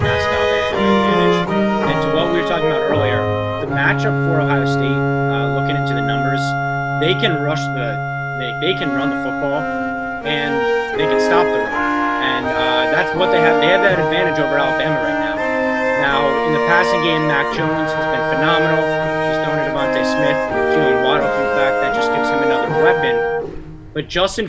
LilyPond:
<<
  \new Staff \with { instrumentName = "clarinet" } { \time 4/4 \tempo 4 = 82 dis''4 d''4 dis''2~ | dis''4 f''2.~ | f''1~ | f''2 g''4 gis''4~ |
gis''4 g''4 f''4 g''4~ | g''4 a''4 ais''2 | g''2. gis''4 | g''4 f''2 g''4 | }
  \new Staff \with { instrumentName = "violin" } { \time 4/4 b'4 ais'8 gis'8 ais'4 gis'4~ | gis'1~ | gis'1~ | gis'2 ais'4 gis'4 |
ais'1~ | ais'4 c''4 d''2 | ais'2. c''4 | g'4 c''4 ais'2 | }
  \new Staff \with { instrumentName = "trombone" } { \time 4/4 gis'4 f'4 dis'8 cis'4 ais8 | c'4 cis'2.~ | cis'1~ | cis'2. dis'4 |
f'4 dis'4 d'4 dis'4~ | dis'2 f'2 | dis'1~ | dis'2 d'4 ais4 | }
  \new Staff \with { instrumentName = "double bass" } { \time 4/4 gis4 g8 f8 g8 dis8 gis4 | gis,4 cis2.~ | cis1 | cis'4 c'4 ais4 c'4 |
d'4 dis'4 ais4 dis4 | dis'8 d'8 c'4 ais2 | dis2 dis'4 c'4 | ais4 gis4 ais4 dis4 | }
>>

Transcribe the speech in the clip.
massive Alabama advantage. And to what we were talking about earlier, the matchup for Ohio State, uh, looking into the numbers, they can rush the, they, they can run the football and they can stop the run. And uh, that's what they have. They have that advantage over Alabama right now. Now, in the passing game, Mac Jones has been phenomenal. He's thrown to DeVonta Smith. If Jaylen Waddle comes back, that just gives him another weapon. But Justin